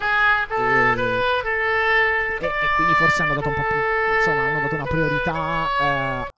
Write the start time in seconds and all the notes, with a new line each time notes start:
0.00 G#4
0.49 A4
0.97 B4
1.43 A4
2.42 D5
3.40 A4
4.84 B4
5.34 C#5